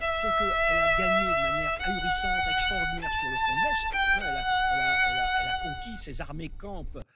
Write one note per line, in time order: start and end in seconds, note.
0.00 1.79 E5
1.79 2.99 F#5
3.01 3.91 A5
3.92 4.20 G5
4.20 6.00 F#5